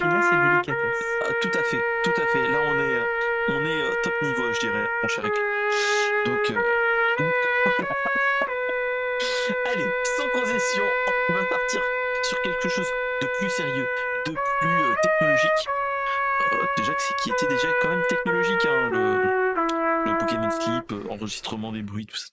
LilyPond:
\new Staff \with { instrumentName = "trumpet" } { \time 4/4 \tempo 4 = 92 f'4 ais'2.~ | ais'1 | gis'2 ais'4 b'4 | cis''4 b'2.~ |
b'1~ | b'2 cis''4 dis''4 | cis''2~ cis''8 b'4. | ais'4 fis'4 e'2 | }